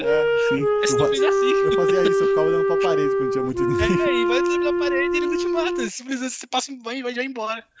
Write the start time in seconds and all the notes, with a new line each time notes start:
0.00 A#4
0.58 G#4
1.16 G4
3.53 F4